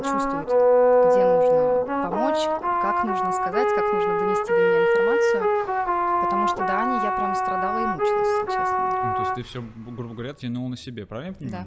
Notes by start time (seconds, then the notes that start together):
0.00 C#4
0.45 B3
1.86 C#4
2.14 D#4
2.62 F4
3.06 F#4
3.52 G#4
4.47 A#4
5.40 G#4
5.66 F#4
5.86 F4
6.59 F#4
7.98 G#4
8.46 F#4